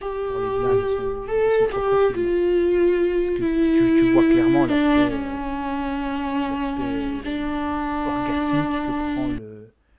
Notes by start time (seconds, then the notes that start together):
0.01 G4
1.27 A4
1.71 G4
2.14 F4
3.41 E4
4.68 D4
5.09 C#4
7.24 D4